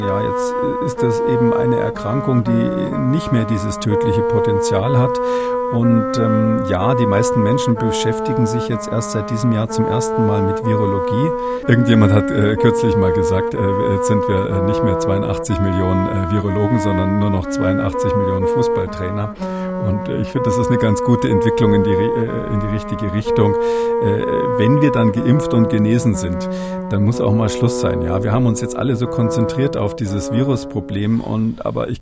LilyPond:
\new Staff \with { instrumentName = "bassoon" } { \time 4/4 \tempo 4 = 62 b4 ais4 gis8 fis8 gis4 | ais4 b4 c'4 b4 | a4 gis4 a4 b4 | cis'4 ais4 b4 e4 |
e'4 dis'4 cis'8 b8 ais8 gis8 | fis4 b4 ais4 gis4 | ais4 b4 e4 fis4 | b,2 e4 cis4 | }